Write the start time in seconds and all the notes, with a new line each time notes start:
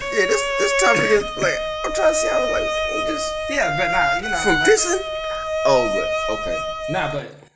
0.00 C#5
1.19 D#5
3.62 F5
4.22 F#5
4.77 D#5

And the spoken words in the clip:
yeah, this this topic is like I'm trying to see how like we just. Yeah, but nah, you know, from like, pissing. Oh, but okay. Nah, but